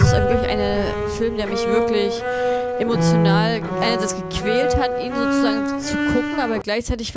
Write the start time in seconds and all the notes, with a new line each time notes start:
0.01 B3
0.74 G#3
1.48 A#3
2.20 B3
2.93 E3
3.68 F#3
4.41 B3
5.09 C#4
5.83 D4